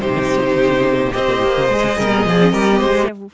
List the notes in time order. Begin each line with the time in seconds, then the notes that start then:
0.00 C3 D#4 G4 C5
1.10 C4 G4 C5 D#5
1.42 A#3
1.68 G#3 G#4
1.97 G3 A#4
2.25 F3 G#4
2.52 G3 G4 A#4
2.79 G#3 C5